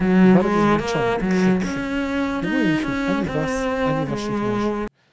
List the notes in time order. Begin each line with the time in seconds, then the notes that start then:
0.00 F#3
0.41 G#3
0.79 A#3
1.21 F#3
1.64 C#4
2.43 D#4
2.82 C#4
3.27 C4
4.07 G#3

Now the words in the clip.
i bardzo zmęczony. Keke. Nie boję się ani was, ani waszych noży.